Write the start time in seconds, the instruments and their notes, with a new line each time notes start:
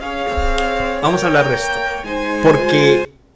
0.00 cello C#4, viola G#4, violin C#5 F5
0.28 cello C4
1.06 cello A#3, viola A#4, violin G5
2.03 cello G#3, viola D#4, violin C5 G#5
2.57 viola F4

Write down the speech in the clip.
Vamos a hablar de esto. Porque